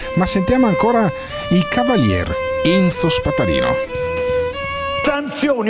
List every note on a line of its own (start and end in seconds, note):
0.01 1.29 C5
1.29 2.26 D5
2.27 2.92 C5
2.93 3.22 B4
3.22 3.87 C5
3.88 4.52 B4
4.52 5.15 C#5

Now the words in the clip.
ma sentiamo ancora il cavalier Enzo Spatalino. Sanzioni